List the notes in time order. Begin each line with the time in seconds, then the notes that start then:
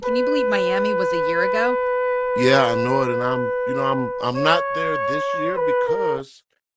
0.02 B4
4.34 C#5
5.56 B4
5.87 A#4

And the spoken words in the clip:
Can you believe miami was a year ago? Yeah, I know it, and I'm, you know, I'm, I'm not there this year because